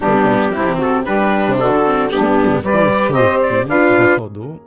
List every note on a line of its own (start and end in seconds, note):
0.00 0.54 G3
0.00 0.51 B3
0.00 0.51 D4
0.00 0.80 G4
0.51 1.07 C3
0.51 1.04 C4
0.51 0.76 E4
0.76 1.03 F#4
0.76 1.04 A4
1.04 1.58 G3
1.04 1.84 D4
1.04 1.58 G4
1.04 1.57 B4
1.58 2.11 D3
1.58 2.12 F#4
1.58 2.11 A4
1.85 2.10 C4
2.10 2.63 G2
2.10 2.62 B3
2.10 2.63 D4
2.10 2.63 G4
2.63 3.11 G3
2.63 3.68 G4
2.63 3.13 B4
2.63 3.13 D5
3.11 3.64 C4
3.11 3.66 C5
3.11 3.40 D#5
3.42 3.68 D5
3.68 4.19 D4
3.68 4.19 F4
3.68 4.19 B4
3.68 4.19 F5